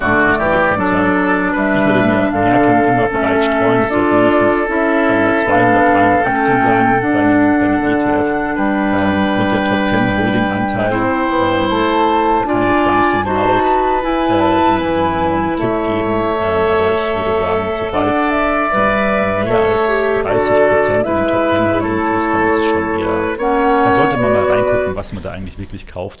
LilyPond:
<<
  \new Staff \with { instrumentName = "flute" } { \time 4/4 \tempo 4 = 77 d''2 e''4 f''4 | e''4 d''4 e''4 f''4 | g''4 fis''2 g''4~ | g''2. a''4 |
gis''4 a''4 gis''8 a''8 gis''4 | e''2. fis''8 e''8~ | e''2 d''4 e''4 | cis''2 fis''4 d''4 | }
  \new Staff \with { instrumentName = "oboe" } { \time 4/4 fis'8 g'8 a'4 b'4 a'4~ | a'1~ | a'2. b'4~ | b'2 c''2 |
d''4 c''8 b'2~ b'8 | cis''2. d''4~ | d''4 cis''4 a'4 b'4 | a'4. b'8 cis''4. b'8 | }
  \new Staff \with { instrumentName = "clarinet" } { \time 4/4 a4 d'2. | cis'4 f'4 e'4 d'4 | cis'4 d'2.~ | d'2 e'2 |
f'4 fis'4 e'2~ | e'4 a'2. | b'4 a'8 g'8 fis'4 e'4~ | e'2 cis'4 fis'4 | }
  \new Staff \with { instrumentName = "bassoon" } { \time 4/4 d8 e8 fis4 g4 d4 | a4 d'4 cis'4 b4 | a4 d'4 d4 g4~ | g2 c'8 b8 a4 |
d'4 dis'4 e'4 e4 | a2. d'4 | g4 a4 d4 gis4 | a2 ais4 b4 | }
>>